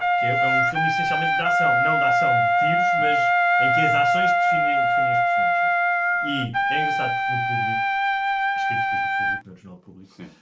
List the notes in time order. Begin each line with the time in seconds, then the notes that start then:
0.00 F5
0.74 G5
1.43 F5
6.53 G5